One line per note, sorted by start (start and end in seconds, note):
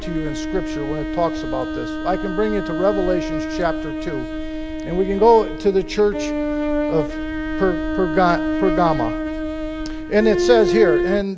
0.00 6.10 D#4
6.12 7.08 D4
7.08 10.13 D#4
10.18 11.20 F4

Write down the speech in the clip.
to you in Scripture when it talks about this? I can bring you to Revelations chapter 2, and we can go to the church of Pergama. And it says here, and